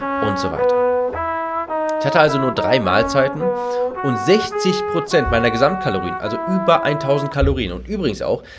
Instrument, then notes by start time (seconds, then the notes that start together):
trombone
0.00 C#4
0.56 B3
1.14 E4
1.68 D#4
2.27 E4
2.55 D#4
2.83 C#4
3.38 B3
3.95 F#4
4.51 G#4
5.10 F#4
6.23 E4